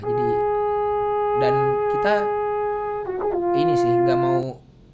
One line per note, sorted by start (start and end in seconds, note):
0.02 3.06 G#4
3.06 3.19 F#4
3.21 3.32 G#4
3.32 4.43 F4